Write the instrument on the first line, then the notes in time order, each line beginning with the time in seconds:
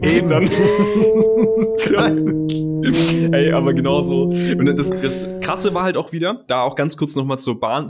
tuba
0.01 F#3
0.50 G#3
0.98 A3
1.94 D#3
2.90 E3
3.87 F3
4.82 F#3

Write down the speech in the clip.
Eben. Dann, ja. Ey, aber genauso. Und das, das Krasse war halt auch wieder, da auch ganz kurz nochmal zur Bahn,